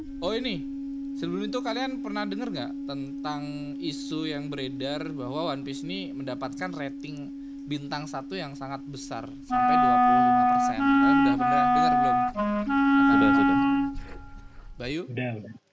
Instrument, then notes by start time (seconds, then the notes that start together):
clarinet
0.00 C#4
9.49 B3
10.75 C#4
11.37 B3
12.34 G#3
12.66 C#4